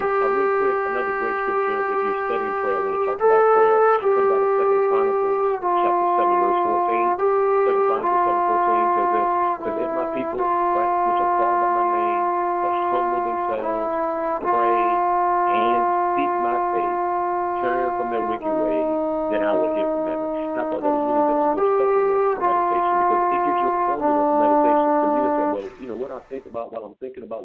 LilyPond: \new Staff \with { instrumentName = "trombone" } { \time 4/4 \tempo 4 = 75 g'1 | a'4 g'2 f'4~ | f'4 g'4 f'2 | e'4 f'2.~ |
f'4 e'4 f'2~ | f'2. dis'4~ | dis'2 d'4 g'4 | f'2 d'2 | }